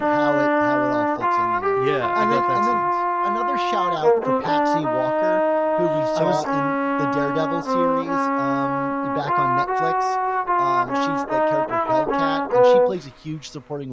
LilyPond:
\new Staff \with { instrumentName = "trombone" } { \time 4/4 \tempo 4 = 149 d'2. f'4 | g'4 f'2.~ | f'2 ais8 c'8 d'4 | dis'1 |
cis'2. c'4 | cis'2. f'4 | fis'2 f'4 cis'4 | dis'4 e'8 dis'8 cis'4 b4 | }